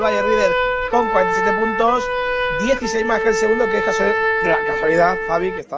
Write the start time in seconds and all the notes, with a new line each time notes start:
0.00 B4
0.91 A4
1.86 B4
2.82 A4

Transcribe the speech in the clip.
Bayern líder con 47 puntos, 16 más que el segundo, que es la casualidad, Javi, que está